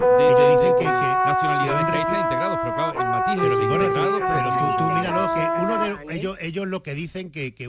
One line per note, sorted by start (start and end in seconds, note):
0.00 0.84 B3
0.84 1.68 F#4
1.68 2.95 E4
2.97 3.38 F#4
3.38 4.20 G4
4.20 5.05 F#4
5.09 5.89 E4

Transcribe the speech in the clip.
De, ellos dicen que, que, nacionalidades que, están integrados, pero claro, el matiz pero, es integrado, pero, tú, tú míralo, que uno de ellos, ellos lo que dicen que, que